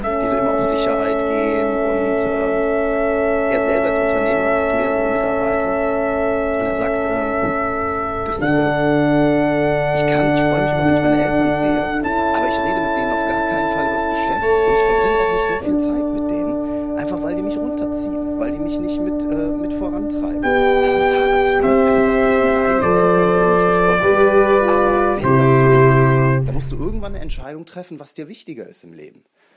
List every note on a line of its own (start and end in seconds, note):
0.00 8.40 A3
0.00 8.39 C#4
0.00 14.42 A4
0.00 8.41 E5
8.39 10.80 D3
8.39 11.99 D4
8.39 12.01 F#5
10.82 12.02 D4
12.01 14.40 C#4
12.01 14.39 E4
12.01 15.62 A5
14.39 15.60 A3
14.39 20.39 A4
14.39 15.61 C#5
15.61 20.43 D4
15.61 21.61 D5
15.61 20.42 F#5
20.42 21.61 B3
20.42 22.82 G4
20.42 21.62 G5
21.61 22.81 C4
21.61 24.01 C5
21.61 22.81 E5
22.81 24.02 F3
22.81 24.01 A4
22.81 25.21 D5
24.01 25.22 G3
24.01 24.60 G4
24.01 25.20 B4
24.60 25.20 F4
25.20 26.42 C3
25.20 26.42 E4
25.20 26.40 G4
25.20 26.43 C5